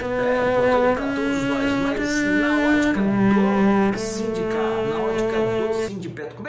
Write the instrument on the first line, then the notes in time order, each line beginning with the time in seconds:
cello
0.00 B3
0.97 C#4
1.97 D4
2.95 G3
3.94 A3